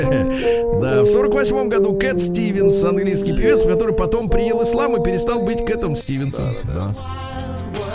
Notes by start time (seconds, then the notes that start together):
0.02 C4
0.41 A#3
0.88 G#3
1.72 G3
2.11 F3
2.59 G3
3.41 A3
4.29 A#3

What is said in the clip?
Да, в 48 году Кэт Стивенс, английский певец, который потом принял ислам и перестал быть Кэтом Стивенсом.